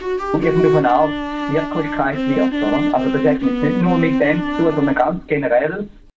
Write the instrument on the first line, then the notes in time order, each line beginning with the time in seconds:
viola
0.00 F#4
0.19 G4
0.43 F#4
0.82 D4
2.14 C4
2.51 D4
2.95 C4
3.42 B3
3.84 C4
4.22 D4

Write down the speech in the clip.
zu irgendeiner Art Wirklichkeit wird. Oder? Also das hat nicht nur mit dem zu tun, sondern ganz generell.